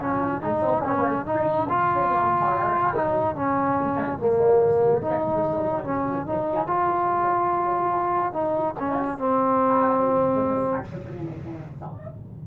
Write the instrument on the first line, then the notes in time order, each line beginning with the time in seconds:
trombone
0.00 C#4
0.41 D#4
0.84 C#4
1.25 D#4
1.69 F4
2.95 D#4
3.35 C#4
4.18 A#3
5.01 D#4
5.84 C#4
6.26 D#4
6.66 F4
8.33 D#4
8.79 C#4
9.18 C4